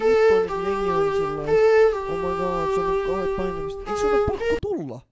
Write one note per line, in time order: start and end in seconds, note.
0.00 0.47 A4
0.48 1.45 G4
1.47 1.92 A4
1.92 3.85 G4
3.86 4.34 G#4
4.40 4.59 A#4